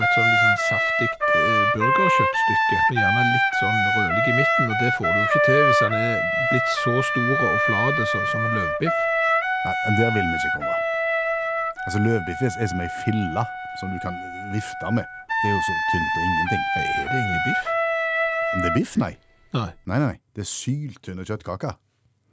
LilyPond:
\new Staff \with { instrumentName = "trumpet" } { \time 4/4 \tempo 4 = 102 f''4 e''4 d''4 c''4 | a''4 g''4 fis''4 e''4 | fis''8 e''8 d''4 e''4. d''8~ | d''2. e''4 |
fis''2 e''2 | fis''1~ | fis''2 a''2 | g''4 fis''4 e''2 | }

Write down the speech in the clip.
et sånn litt sånn saftig eh, burgerkjøttstykke, med gjerne litt sånn rødlig i midten, og det får du jo ikke til hvis den er blitt så stor og flat som en løvbiff. Nei, der vil vi ikke komme. Altså, løvbiff er som ei fille som du kan vifte med. Det er jo så tynt og ingenting. Er det egentlig biff? Om det er biff, nei. Nei. Nei, nei, det er syltynne kjøttkaker.